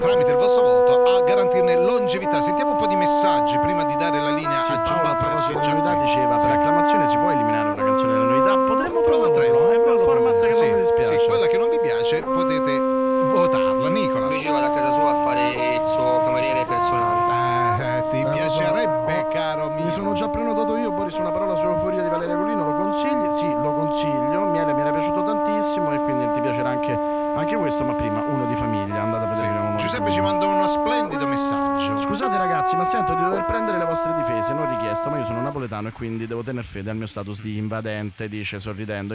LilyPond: \new Staff \with { instrumentName = "trombone" } { \time 4/4 \tempo 4 = 54 b2 d'2 | e'4 d'2 c'4 | ais2. c'4~ | c'4 d'4 dis'4 f'4 |
dis'2 d'4 dis'4 | d'1~ | d'2 e'4 d'4 | cis'4 fis'4 e'2 | }